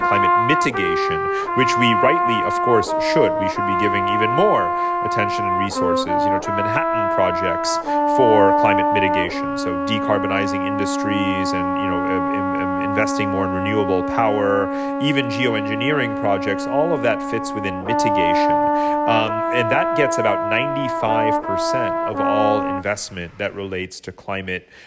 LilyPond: \new Staff \with { instrumentName = "trombone" } { \time 4/4 \tempo 4 = 84 f'4 g'4 f'2 | dis'4 f'2. | c'8 d'8 e'2 d'4~ | d'4 cis'2.~ |
cis'1~ | cis'1~ | cis'4 d'2 e'4~ | e'4. d'8 e'4 cis'4 | }